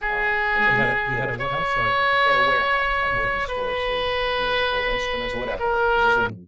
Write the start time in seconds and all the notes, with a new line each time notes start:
0.01 G#4
1.38 C#5
3.48 B4
5.59 A#4